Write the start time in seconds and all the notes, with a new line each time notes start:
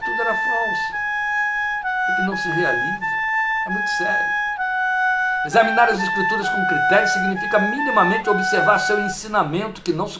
0.00 A5
0.91 G#5
1.83 F#5
2.30 G#5
3.00 A5
3.68 G#5
4.57 F#5
5.50 G5
5.97 A5
6.42 F#5
7.34 G#5
7.77 A5
8.24 F#5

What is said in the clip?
tudo era falso, de que não se realiza. É muito sério. Examinar as Escrituras com critério significa minimamente observar seu ensinamento, que não se